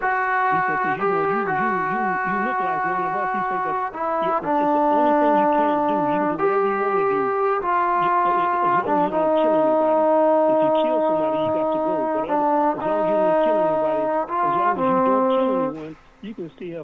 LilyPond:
\new Staff \with { instrumentName = "trombone" } { \time 4/4 \tempo 4 = 122 fis'2 g'4 fis'4~ | fis'1 | e'4 d'2.~ | d'4 g'2~ g'8 f'8~ |
f'2 d'8 dis'4.~ | dis'1~ | dis'4 d'4 dis'2~ | dis'4 f'4 c'2 | }